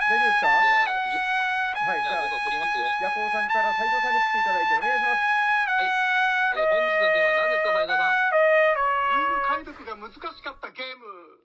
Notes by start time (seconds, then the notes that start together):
0.00 G#5
0.44 A5
0.86 F#5
1.74 G#5
3.49 A5
4.81 G#5
5.67 F#5
6.56 D#5
7.88 F#5
8.32 D#5
8.75 C#5